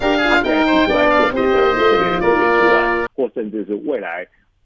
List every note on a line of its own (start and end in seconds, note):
0.00 0.43 D4
0.00 0.23 G4
0.00 0.17 A#4
0.00 0.43 F5
0.17 0.45 F4
0.17 0.39 G#4
0.43 0.87 D#4
0.43 0.88 D#4
0.43 0.66 A#4
0.43 1.10 G5
0.66 0.88 C5
0.88 1.31 B3
0.88 1.32 D4
0.88 1.32 D5
1.10 1.32 F5
1.31 1.53 C4
1.31 1.75 G4
1.31 2.22 C5
1.31 2.20 D#5
1.54 1.76 A#3
1.75 1.98 A3
1.75 3.07 F4
1.98 2.20 F3
2.20 3.07 A#3
2.20 3.07 A#4
2.20 3.07 D5